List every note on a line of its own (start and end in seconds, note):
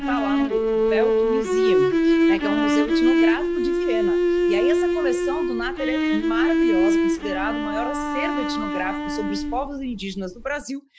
0.00 0.48 C#4
0.49 1.44 A3
1.44 1.91 F#4
1.91 2.39 E4
2.40 2.88 D4
2.88 3.36 E4
3.36 5.76 F4
5.77 6.21 D#4
6.21 7.17 E4
7.22 9.62 D4